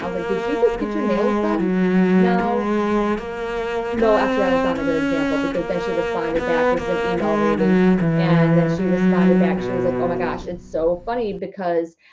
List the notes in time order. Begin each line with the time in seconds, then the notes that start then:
0.00 A#3
0.79 G#3
1.58 F#3
2.41 G#3
3.18 A#3
4.00 C4
4.76 C#4
5.55 A#3
6.39 B3
6.77 A#3
7.20 G#3
7.58 F#3
8.00 E3
8.77 F#3
9.56 B2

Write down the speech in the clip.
I was like, did you just get your nails done? Now, no, actually, that was not a good example because then she responded back. This is an email reading. And then she responded back. She was like, Oh my gosh, it's so funny because